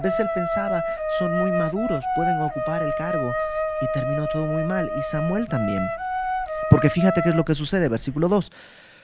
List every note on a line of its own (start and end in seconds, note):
0.00 0.96 E5
0.96 1.71 D#5
1.74 1.99 E5
2.00 2.50 F#5
2.50 5.48 D#5
5.48 5.97 E5
5.97 6.46 F#5
6.46 6.96 D#5
6.96 7.46 E5